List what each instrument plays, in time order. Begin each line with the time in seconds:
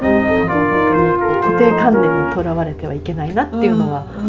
0.00 tuba C4, trombone D#4, horn G4, trumpet D#5
0.27 horn A4
0.47 tuba D4, trombone F4, horn A#4, trumpet D5
0.72 tuba D#4
0.93 tuba F4, trumpet C5
1.20 horn A4, trumpet A#4
1.31 horn G4
1.41 tuba F3, horn A4, trumpet C5
1.69 trombone D#4
1.90 tuba A#3, trombone C#4, horn F4, trumpet A#4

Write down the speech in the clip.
うん、あの本当にこう固定観念にとらわれてはいけないなっていうのは